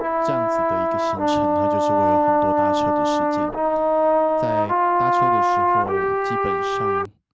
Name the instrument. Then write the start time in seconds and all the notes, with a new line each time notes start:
trombone
0.00 E4
1.17 D4
3.53 D#4
4.68 F4
5.88 G4